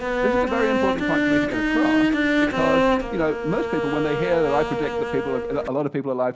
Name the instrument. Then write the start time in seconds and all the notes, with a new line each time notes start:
cello
0.00 B3
0.47 C4
0.99 D4
1.52 D#4
2.12 D4
2.51 C4
3.00 A#3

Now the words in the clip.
This is a very important point for me to get across because, you know, most people, when they hear that I predict that people, are, a lot of people alive